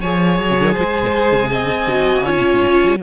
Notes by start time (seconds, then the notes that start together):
0.00 F3 G#4 C#5 G#5
0.38 F#3
0.74 G#3 C5
1.50 C4 D#5
1.87 F#4
2.23 C#4 F4 C#5